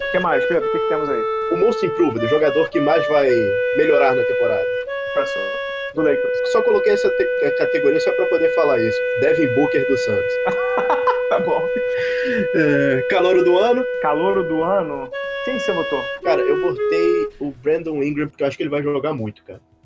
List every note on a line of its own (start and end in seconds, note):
0.00 0.27 C#5
0.29 0.56 B4
0.59 2.16 A4
2.16 2.41 D5
2.41 2.68 C#5
2.72 3.25 D5
3.25 4.86 B4
4.86 5.94 C#5
5.95 15.11 B4
15.11 16.19 C#5
16.22 16.75 F#4
16.75 17.29 G#4